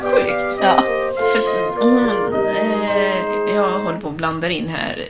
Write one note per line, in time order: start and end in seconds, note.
0.00 0.59 B3
0.00 1.14 G4
0.00 0.58 D5
0.00 0.27 G5
0.27 0.56 F5
0.56 0.85 C4
0.56 1.71 C5
0.56 1.13 D#5
0.85 1.14 A#3
1.15 1.73 A3
1.15 2.31 F4
1.15 1.44 F5
1.45 1.73 D#5
1.71 2.02 A#3
1.71 2.85 A#4
1.71 2.30 D5
2.03 2.32 G#3
2.30 2.89 G3
2.30 4.03 D#4
2.30 2.86 D#5
2.86 4.04 G#3
2.86 4.05 G#4
2.86 4.01 C5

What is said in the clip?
sjukt. Ja. För hon, eh, jag håller på att blanda in här